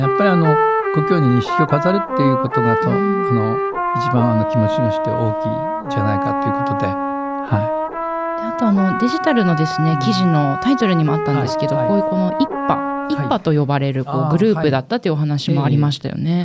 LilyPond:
\new Staff \with { instrumentName = "trombone" } { \time 4/4 \tempo 4 = 144 g'4 a'4 g'4. f'8 | e'4 c'4 a'4 g'4~ | g'4 f'4 dis'2~ | dis'2 cis'2~ |
cis'2 dis'4 e'4~ | e'4 fis'2.~ | fis'2~ fis'8 gis'4 dis'8~ | dis'2 cis'2 | }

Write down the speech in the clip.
やっぱりあの、故郷に錦を飾るっていうことがと、うん、あの、一番あの気持ちがして大きいじゃないかということで、はい。であとあの、デジタルのですね、記事のタイトルにもあったんですけど、はいはい、こういうこの一派、一派と呼ばれるこうグループだったというお話もありましたよね。